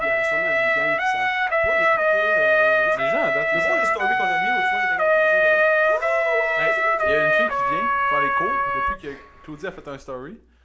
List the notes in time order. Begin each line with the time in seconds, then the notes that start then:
0.00 E5
0.99 F#5
1.50 E5
1.97 D#5
2.98 E5
3.99 F#5
4.99 D#5
6.01 E5
6.99 D#5
7.49 C#5